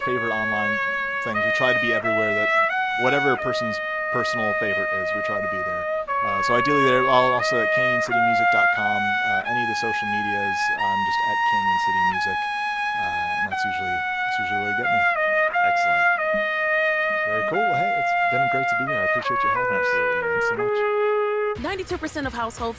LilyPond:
\new Staff \with { instrumentName = "trumpet" } { \time 4/4 \tempo 4 = 89 cis''2 dis''4 e''4 | fis''4 dis''2.~ | dis''4 cis''2 dis''4 | f''4 fis''4 gis''2 |
ais''2 gis''2 | fis''2 f''8 dis''8 f''4 | dis''2 f''2 | dis''8 cis''8 b'4 ais'8 gis'4. | }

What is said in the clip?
favorite online things. We try to be everywhere that whatever a person's personal favorite is, we try to be there. Uh, so ideally there, also at canyoncitymusic.com. Uh, any of the social medias, I'm just at Canyon City Music, uh, and that's usually that's usually where to get me. Excellent. Very cool. Well, hey, it's been great to be here. I appreciate you having us. Absolutely, man. Thanks so much. 92% of households